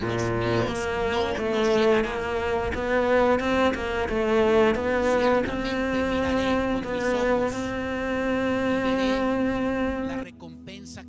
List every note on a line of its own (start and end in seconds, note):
0.00 0.67 A#2
0.67 1.35 A#3
1.37 2.04 A3
2.04 2.72 A#3
2.74 3.39 B3
3.39 3.73 C4
3.74 4.08 A#3
4.08 4.75 A3
4.75 5.43 B3
5.46 6.82 C4
6.83 7.52 B3
7.52 10.23 C4